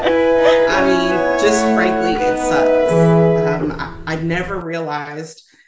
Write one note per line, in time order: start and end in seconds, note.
0.00 2.14 E4
0.00 0.35 E4
0.00 0.71 B4
0.00 1.45 G#5
0.35 0.71 D#4
0.71 1.08 C#4
0.71 2.14 C#5
1.08 1.43 B3
1.43 2.15 A3
1.43 2.52 F#5
2.16 2.89 B3
2.16 2.87 D#4
2.16 3.60 B4
2.54 3.61 E5
2.87 3.61 E3
2.87 3.58 G#4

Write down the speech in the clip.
I mean, just frankly, it sucks. Um, I, I never realized